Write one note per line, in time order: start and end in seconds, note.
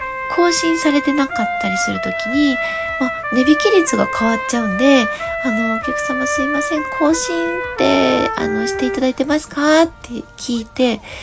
0.00 1.29 C5
1.30 1.94 F5
1.94 3.23 E5
3.23 3.87 D5
3.87 4.52 C5
4.52 5.17 D5
5.18 5.82 E5
5.82 6.76 D5
6.76 7.09 C5
7.12 7.76 B4
7.76 8.38 A4
8.38 9.03 G4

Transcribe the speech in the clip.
更新されてなかったりするときに、まあ、値引き率が変わっちゃうんで、あの、お客様すいません、更新って、あの、していただいてますかって聞いて、